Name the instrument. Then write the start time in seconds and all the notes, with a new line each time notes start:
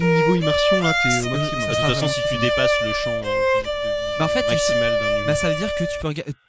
violin
0.00 A#4
0.41 D5
0.81 F5
1.22 D#5
2.01 D5
3.23 C5
3.64 D5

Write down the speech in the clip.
niveau immersion, là, t'es C'est- au maximum. ça Bah, de toute façon, si tu dépasses le champ vi- de vision Bah, en fait, maximal d'un humain, Bah ça veut dire que tu peux regarder